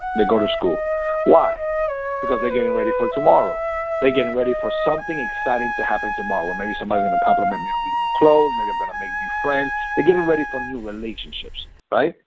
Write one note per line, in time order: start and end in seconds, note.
0.00 0.29 F#5
0.29 0.61 E5
0.63 1.24 D#5
1.24 1.55 E5
1.56 1.87 D#5
1.88 2.49 C#5
2.49 3.11 B4
3.11 4.36 E5
4.37 4.98 D#5
4.98 6.85 G#5
6.90 7.50 F5
7.50 8.90 A#5
8.90 10.77 G#5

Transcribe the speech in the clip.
They go to school. Why? Because they're getting ready for tomorrow. They're getting ready for something exciting to happen tomorrow. Maybe somebody's going to compliment me on these new clothes. Maybe I'm going to make new friends. They're getting ready for new relationships, right?